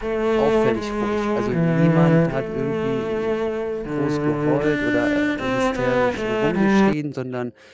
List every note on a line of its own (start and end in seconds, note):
0.01 0.75 A3
0.75 1.52 G#3
1.52 2.29 E3
2.31 3.85 A3
3.85 4.62 D3
4.62 5.38 D4
5.38 5.75 C4
5.75 6.13 B3
6.16 6.54 A3
6.54 6.93 G3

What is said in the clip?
auffällig ruhig. Also niemand hat irgendwie groß geheult oder äh, hysterisch rumgeschrien, sondern